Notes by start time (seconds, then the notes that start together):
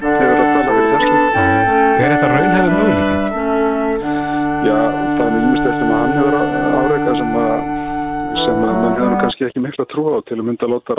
0.00 D3 D4 A4 F#5
0.65 A3 E4 A5
0.96 B3 D4
1.32 C#4 E4 G5
1.64 A3 C#4
1.99 D4 F#5
2.65 G3 B4 E5
3.30 A3 C#4 A4
3.99 D3 D4 F#5
8.32 E3
8.68 F#3 A3
8.98 G3 B3